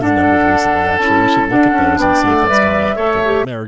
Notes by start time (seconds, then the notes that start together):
0.00 D4 A4 F#5
0.96 C#4 E4 A5
1.48 D4 F#5
1.71 C#4
1.96 B3 D5 G5
2.22 A3 F#5
2.46 G3 B4 E5
2.95 A3 A4 C#5
3.24 G4